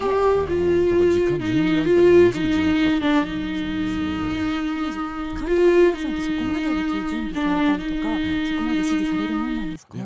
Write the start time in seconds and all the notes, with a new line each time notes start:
0.00 G4
0.48 F4
1.40 D#4
1.85 F4
2.34 D#4
3.01 D4
3.24 D#4
5.47 F4
5.93 D#4
7.34 D4
7.78 D#4